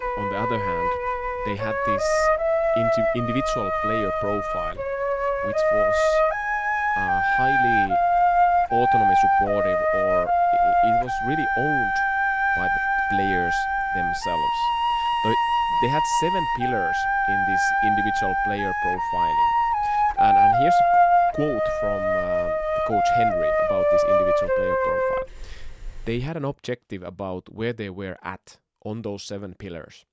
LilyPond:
\new Staff \with { instrumentName = "flute" } { \time 4/4 \tempo 4 = 76 b'2 cis''8 dis''8 e''4 | dis''2 cis''4 dis''4 | gis''4 g''4 f''4 g''4 | dis''4 f''4 g''2~ |
g''2 ais''2~ | ais''4 g''2~ g''8 gis''8 | ais''4 gis''8 g''8 f''4 dis''4~ | dis''4 f''8 dis''8 d''4 c''4 | }